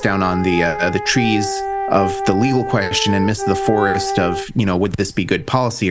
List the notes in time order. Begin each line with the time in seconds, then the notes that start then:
0.00 G#4
1.12 G4
2.78 A4
3.37 G4